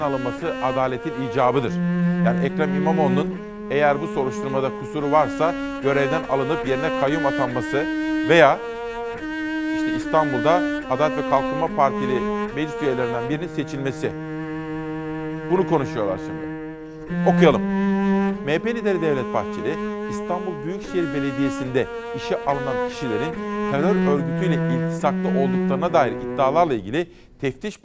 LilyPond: \new Staff \with { instrumentName = "cello" } { \time 4/4 \tempo 4 = 72 cis'8 c'8 ais4 f4 fis4 | gis2 cis'4 c'8 ais8 | c'8 d'8 dis'4 ais4 dis'4 | d'4 c'4 gis4 ais4 |
dis1~ | dis8 f8 g4 gis2~ | gis4 cis'4 ais4 b8 ais8 | gis8 fis8 e4 fis4 b,4 | }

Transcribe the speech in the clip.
alınması adaletin icabıdır. Yani Ekrem İmamoğlu'nun eğer bu soruşturmada kusuru varsa görevden alınıp yerine kayyum atanması veya işte İstanbul'da Adalet ve Kalkınma Partili meclis üyelerinden birinin seçilmesi. Bunu konuşuyorlar şimdi. Okuyalım. MHP lideri Devlet Bahçeli, İstanbul Büyükşehir Belediyesi'nde işe alınan kişilerin terör örgütüyle iltisaklı olduklarına dair iddialarla ilgili teftiş